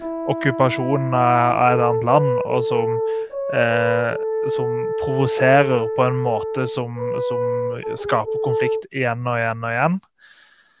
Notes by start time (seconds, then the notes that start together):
0.00 E4
1.65 A4
2.05 B4
2.46 A4
3.30 C#5
3.69 B4
4.09 A4
6.95 B4
7.82 A4
7.98 G#4
8.24 A4